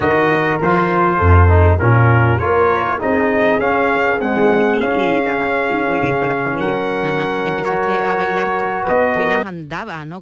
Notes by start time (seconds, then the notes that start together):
0.00 D#3 F#4 A#4 D#5
0.60 F3 F4 C5
1.17 F2 A4
1.48 D#4
1.79 A#2 C#4 F4 A#4
2.38 A#3 F4 A#4 C#5
2.99 C4 D#4 G#4 D#5
3.58 C#4 F5
4.19 G#3 C4 F#5
4.80 C#4 F5
6.02 C#3
6.58 F#3 A#4 F#5
7.64 F#4 C#5
8.83 B3 B4 D#5
9.15 A#4